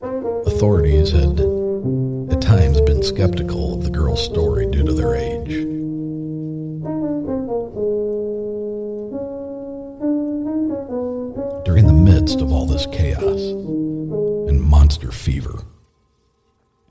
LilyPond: \new Staff \with { instrumentName = "tuba" } { \time 4/4 \tempo 4 = 132 c'8 ais8 gis4 g8 f8 g4 | c4 c'8 ais8 a8 g8 f4~ | f4 ais8 gis8 g8 dis8 ais4 | dis2. dis'8 d'8 |
c'8 ais8 gis2. | cis'2 d'4 dis'8 cis'8 | b4 cis'4 dis'4 c'4 | cis'4 g4 dis4 gis4 | }